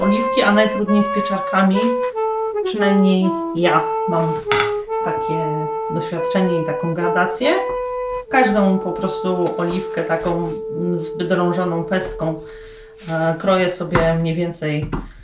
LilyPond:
\new Staff \with { instrumentName = "saxophone" } { \time 4/4 \tempo 4 = 142 c''2 cis''2 | b'4 a'4 gis'16 fis'16 gis'4 e'8~ | e'8 a'2 gis'4 a'8~ | a'2~ a'8 b'4.~ |
b'8 a'4 b'2 a'8~ | a'1~ | a'1~ | a'1 | }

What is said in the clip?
oliwki, a najtrudniej z pieczarkami. Przynajmniej ja mam takie doświadczenie i taką gradację. Każdą po prostu oliwkę taką z wydrążoną pestką e, kroję sobie mniej więcej